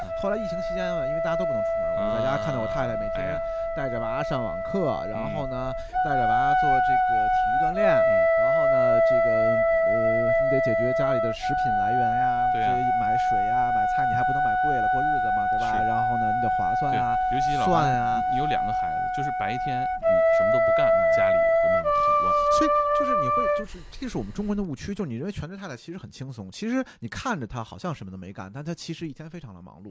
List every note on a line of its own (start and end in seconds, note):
0.00 5.91 E5
5.92 7.72 F#5
7.72 11.36 E5
11.36 20.00 F#5
20.01 21.83 E5
21.83 23.65 D5